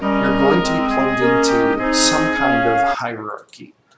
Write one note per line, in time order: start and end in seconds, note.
0.00 0.60 G3
0.00 0.59 C#4
0.00 0.89 A#4
0.00 2.38 D#5
0.61 1.19 G#3
0.61 1.19 C4
0.89 1.46 G#4
1.19 1.77 A#3
1.19 1.78 C#4
1.46 1.76 G4
1.77 2.37 C4
1.77 2.36 D#4
1.77 2.95 G#4
2.36 2.95 C#4
2.36 2.95 F5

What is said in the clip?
you're going to be plugged into some kind of hierarchy